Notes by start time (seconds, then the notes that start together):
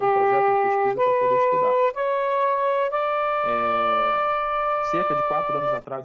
0.00 G4
0.96 B4
1.94 C#5
2.90 D5